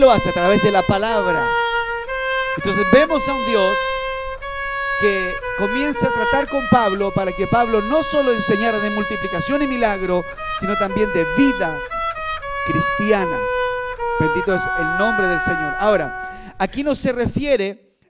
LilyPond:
\new Staff \with { instrumentName = "oboe" } { \time 4/4 \tempo 4 = 116 c''2 ais'2 | c''4 cis''4 c''2~ | c''8 cis''2 b'4 ais'8~ | ais'8 dis''4 cis''2~ cis''8~ |
cis''1 | dis''8 e''8 b'2 e''8 dis''8 | cis''4. b'4. ais'4 | fis'1 | }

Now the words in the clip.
lo hace? A través de la palabra. Entonces vemos a un Dios que comienza a tratar con Pablo para que Pablo no solo enseñara de multiplicación y milagro, sino también de vida cristiana. Bendito es el nombre del Señor. Ahora, aquí no se refiere